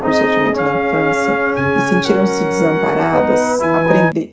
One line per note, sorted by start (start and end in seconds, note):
0.00 0.52 C4
0.00 0.53 D#4
0.00 2.04 G#4
0.00 0.57 D#5
0.52 1.54 C#4
0.52 3.09 C#4
0.52 1.55 F5
1.55 2.06 C#3
1.55 2.04 G#5
2.04 3.09 F#3
2.04 3.07 A#4
2.04 3.58 F#5
3.09 3.61 B3
3.09 3.59 D#4
3.09 4.12 B4
3.59 4.12 E3
3.59 3.85 E4
3.59 4.12 G#5
3.87 4.12 D#4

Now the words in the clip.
por sofrimento na infância e sentiram-se desamparadas aprender,